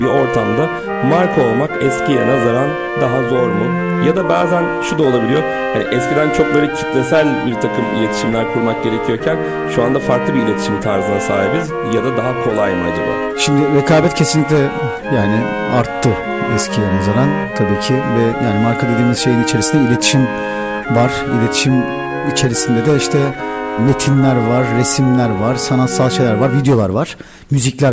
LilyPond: <<
  \new Staff \with { instrumentName = "trumpet" } { \time 4/4 \tempo 4 = 72 d''4 dis''4 f''8 dis''8 d''4 | c''4 ais'4 dis''4 f''4 | g''4 f''2 dis''4~ | dis''4 f''4 cis''4 dis''4 |
f''4. fis''8 gis''8 fis''8 f''4 | dis''2 f''4 g''4 | gis''4 f''8 fis''8 gis''4 fis''4~ | fis''4 f''4 fis''2 | }
  \new Staff \with { instrumentName = "clarinet" } { \time 4/4 ais'2 c''4. ais'8~ | ais'8 a'8 f'4 c''4. ais'8~ | ais'4 c''4 ais'8 gis'8 g'4 | ais'4 c''4 ais'4. gis'8~ |
gis'4 ais'4 c''4 cis''4~ | cis''4 c''4 cis''8 c''8 ais'4 | c''4 gis'4 cis''8 b'8 ais'4 | gis'2 fis'8 gis'8 ais'4 | }
  \new Staff \with { instrumentName = "saxophone" } { \time 4/4 f'4 g'4 f'2~ | f'4 d'4 g'4 f'4 | dis'8 d'8 dis'4 d'4 ais4 | dis'4 c'4 f'4 dis'4 |
cis'2 dis'4 cis'8 f'8 | ais'4 gis'2 dis'4~ | dis'4 cis'8 dis'8 f'4 fis'8 f'8 | dis'4 cis'2 fis'4 | }
  \new Staff \with { instrumentName = "cello" } { \time 4/4 ais4 g4 a4 ais4 | f4 ais4 c'4 d'4 | dis'4 gis4 ais4 dis4 | g4 a4 ais4 c'4 |
cis'4 ais4 gis4 ais8 gis8 | g4 gis4 cis'4 dis'4 | gis4 cis'4 cis4 dis'8 cis'8 | c'4 cis'4 ais4 fis4 | }
>>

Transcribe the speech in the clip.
bir ortamda marka olmak eskiye nazaran daha zor mu? Ya da bazen şu da olabiliyor. Hani eskiden çok böyle kitlesel bir takım iletişimler kurmak gerekiyorken şu anda farklı bir iletişim tarzına sahibiz ya da daha kolay mı acaba? Şimdi rekabet kesinlikle yani arttı eskiye nazaran tabii ki ve yani marka dediğimiz şeyin içerisinde iletişim var. İletişim içerisinde de işte metinler var, resimler var, sanatsal şeyler var, videolar var, müzikler